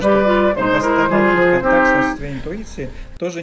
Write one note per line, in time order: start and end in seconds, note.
0.00 0.54 G3
0.00 0.25 G4
0.00 0.54 B4
0.00 0.55 D5
0.25 0.52 F4
0.55 1.10 G#3
0.55 0.82 D#4
0.55 2.15 C5
0.55 0.81 C5
0.81 1.08 E4
0.81 1.08 A#4
1.09 1.33 G3
1.09 1.62 F4
1.09 1.63 G#4
1.33 1.60 F3
1.61 2.15 C4
1.61 2.16 D#4
1.61 2.17 G4